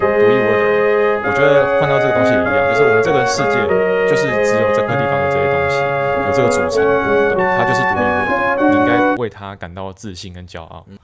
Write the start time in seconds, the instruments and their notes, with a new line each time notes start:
0.00 tuba G#3, trombone G#4, horn C5, trumpet D#5
1.22 tuba C#4, horn C#5, trumpet F5
1.54 trumpet F#5
1.84 horn D#5
2.14 tuba C4
2.44 tuba C#4, horn C#5, trumpet F5
2.74 tuba A3
3.04 tuba A#3, trombone F#4, trumpet F#5
3.37 tuba G#3, trombone G#4, trumpet F5
3.67 tuba F#3, trombone A#4, trumpet D#5
4.27 tuba G#3, trombone G#4, horn C5
4.87 tuba C#3, horn C#5, trumpet F5
6.15 tuba C#4
6.41 tuba B3
6.71 tuba A3, trombone C#4, trumpet F#5
7.04 tuba G#3
7.34 tuba F#3, trombone F#4, trumpet A5
7.95 tuba B3, horn D5, trumpet G#5
8.27 tuba C#4, trombone F4, horn C#5
8.57 tuba D4, trombone F#4, trumpet F#5
8.89 horn B4